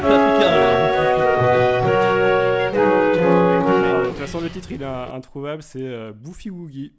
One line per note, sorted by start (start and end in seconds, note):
0.00 0.45 C#4
0.00 0.47 G#4
0.00 1.16 C#5
0.00 0.92 E5
0.48 0.92 A#3
0.48 2.72 F#4
0.92 1.37 B3
0.92 1.83 D#5
1.19 1.25 B4
1.25 1.36 A#4
1.38 1.83 B2
1.38 1.83 B4
1.83 2.72 F#3
1.83 2.73 A#4
1.83 2.72 C#5
2.72 2.83 G#3
2.72 3.18 D#4
2.72 3.17 G#4
2.72 3.62 B4
2.83 3.17 F#3
3.17 3.62 F3
3.17 4.08 C#4
3.17 3.63 G#4
3.62 4.09 F#3
3.62 4.10 F#4
3.62 4.08 A#4